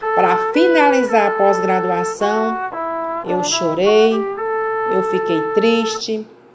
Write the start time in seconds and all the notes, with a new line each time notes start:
0.01 A4
0.54 B4
1.08 A4
2.20 F#4
2.72 E4
3.27 D4
3.51 E4
3.85 F#4
4.11 G4
4.37 A4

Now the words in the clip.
para finalizar a pós-graduação, eu chorei, eu fiquei triste,